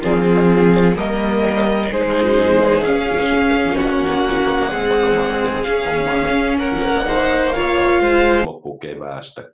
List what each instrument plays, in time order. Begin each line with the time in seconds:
0.00 cello F3, viola C4, violin F4 G#4
0.94 cello G3, viola A#3, violin A#4 D#5
1.90 cello G#3, viola D#4, violin G#4 C5
2.81 cello C#4, viola C#4, violin F5
3.75 violin F#4 F#5
3.81 cello A#3
4.69 viola G#3, cello C4, violin G#4
5.62 cello C#4, violin F5
5.69 viola C#4
6.58 cello A#3, violin A#4 F#5
7.04 viola D#4, violin C5
7.52 viola F4, violin C#5 F5
8.00 cello G#3, violin C5